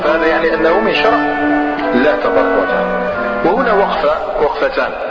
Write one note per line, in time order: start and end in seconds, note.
0.00 0.90 E4
0.00 0.44 B4
0.00 0.44 E5
0.06 0.49 G#3
0.45 0.93 A3
0.45 1.78 A4
0.45 0.89 C#5
0.91 1.35 D3
0.91 2.24 D4
0.91 1.79 F#5
1.35 1.79 D4
1.78 2.21 B3
1.78 2.22 G4
1.78 2.01 E5
2.03 2.22 D5
2.21 2.65 A#3
2.21 2.68 C#4
2.21 3.12 F#4
2.21 2.66 E5
2.65 3.11 F#3
2.65 3.09 B3
2.65 3.55 D5
3.11 3.54 B2
3.11 3.56 G#3
3.11 3.55 F4
3.54 3.98 F#3
3.54 4.02 A#3
3.54 3.99 F#4
3.54 4.00 C#5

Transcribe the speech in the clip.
فهذا يعني أنه من شرع الله تبارك وتعالى. وهنا وقفة وقفتان